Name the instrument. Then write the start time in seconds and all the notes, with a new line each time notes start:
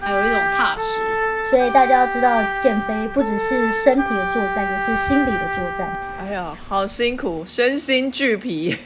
oboe
0.00 G4
0.76 A4
1.59 G4
3.18 A4
3.96 G4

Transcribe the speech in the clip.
还有一种踏实。所以大家要知道，减肥不只是身体的作战，也是心理的作战。哎呀，好辛苦，身心俱疲。